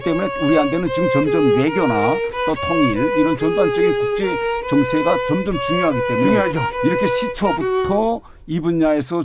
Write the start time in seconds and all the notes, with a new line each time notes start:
0.00 C#5
0.86 C5
1.25 G#4
1.66 A#4
2.32 B4
2.55 C#5
2.95 B4
3.39 G#4
4.22 A#4
4.62 B4
5.52 C#5
5.90 B4
6.55 A#4
6.71 B4
7.43 A#4
7.60 F#4